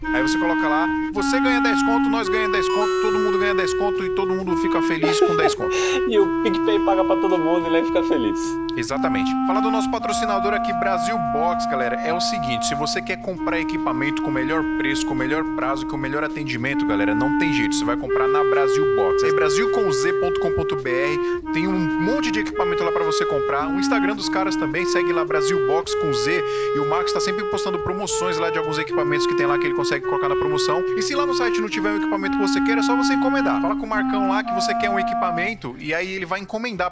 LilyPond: \new Staff \with { instrumentName = "clarinet" } { \time 4/4 \tempo 4 = 54 dis'4 cis'4 fis'2 | e'8 gis'8 fis'8 e'2~ e'8 | c'4 ais2. | dis'2. d'4~ |
d'16 g'2~ g'8 f'8 dis'8.~ | dis'16 gis'4 cis'8 dis'8 f'8 g'8 gis'8.~ | gis'4~ gis'16 a'8. f'4 fis'4 | f'8 dis'8 cis'4. c'8 ais4 | }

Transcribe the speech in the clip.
Aí você coloca lá, você ganha 10 conto, nós ganhamos 10 conto, todo mundo ganha 10 conto e todo mundo fica feliz com 10 conto. E o PicPay paga pra todo mundo e nem fica feliz. Exatamente. Falar do nosso patrocinador aqui, Brasil Box, galera, é o seguinte: se você quer comprar equipamento com o melhor preço, com o melhor prazo com o melhor atendimento, galera, não tem jeito. Você vai comprar na Brasil Box. É brasilcomz.com.br. Tem um monte de equipamento lá para você comprar. O Instagram dos caras também segue lá Brasil Box com Z. E o Marcos tá sempre postando promoções lá de alguns equipamentos que tem lá que ele consegue colocar na promoção. E se lá no site não tiver o equipamento que você quer, é só você encomendar. Fala com o Marcão lá que você quer um equipamento e aí ele vai encomendar